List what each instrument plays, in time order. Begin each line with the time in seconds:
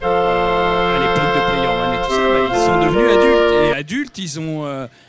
0.00 bassoon F3, clarinet A4, oboe C5, flute F5
2.08 bassoon C4, clarinet G4, flute E5
2.48 bassoon A3, clarinet F4, flute F5
2.91 bassoon A#3, oboe A#4, flute D5